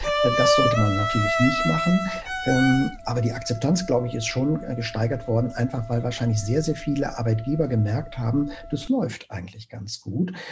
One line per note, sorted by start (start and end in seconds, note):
0.03 0.73 D5
0.73 2.22 E5
2.25 2.96 F#5
2.96 8.88 E5